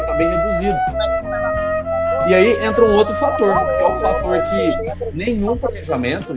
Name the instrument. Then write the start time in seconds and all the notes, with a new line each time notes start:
flute
0.00 E5
0.61 F#5
0.92 E5
1.22 D#5
1.83 E5
2.44 C#5
3.03 D#5
4.25 E5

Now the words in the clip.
estar bem reduzido. E aí entra um outro fator, que é o fator que nenhum planejamento,